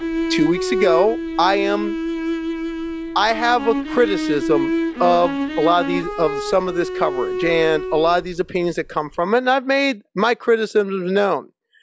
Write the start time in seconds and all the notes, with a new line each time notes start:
0.00 E4
0.53 F#4
1.06 E4
3.29 D#4
3.56 C#4
3.85 D#4
4.39 E4
4.95 B3
5.20 C#4
5.47 D#4
5.75 C#4
6.02 G#4
6.57 F#4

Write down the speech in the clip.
two weeks ago, I am I have a criticism of a lot of these of some of this coverage and a lot of these opinions that come from it, and I've made my criticisms known.